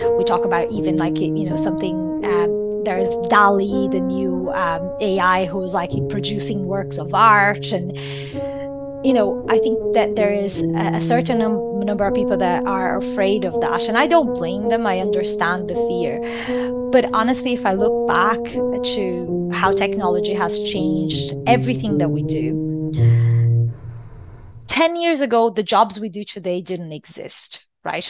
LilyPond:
\new Staff \with { instrumentName = "tuba" } { \time 4/4 \tempo 4 = 81 ais4 dis4 dis'4 gis4 | ais4 c'4 cis'2 | cis2.~ cis16 cis'8.~ | cis'16 b8 a8 gis8 fis8 e4 ais8.~ |
ais16 b2 ais4 b8 ais16~ | ais16 gis4 ais4 b4.~ b16 | ais4 b4 f8 g8 gis4 | dis8 cis8 c8 d8 dis4 ais,4 | }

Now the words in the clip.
We talk about even like you know something um, there's DALL-E, the new um, AI who's like producing works of art. And, you know, I think that there is a, certain num- number of people that are afraid of that. And I don't blame them. I understand the fear. But honestly, if I look back to how technology has changed everything that we do, 10 years ago, the jobs we do today didn't exist right?